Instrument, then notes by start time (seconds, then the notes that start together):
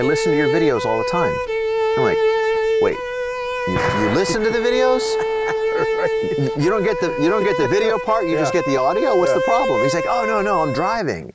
violin
0.00 A4
0.74 B4
1.46 A4
2.91 B4
4.39 A4
6.60 B4
8.06 C5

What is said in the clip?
I listen to your videos all the time. I'm like, wait, you, you listen to the videos? right. You don't get the you don't get the video part. You just get the audio. What's Yeah. the problem? He's like, oh no no, I'm driving,